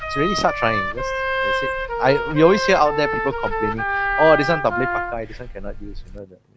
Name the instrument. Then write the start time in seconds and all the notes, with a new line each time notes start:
oboe
0.00 D#5
0.46 D5
0.96 C5
1.88 A#4
2.34 C5
2.84 A4
3.30 A#4
3.50 A4
3.77 G4
4.68 F4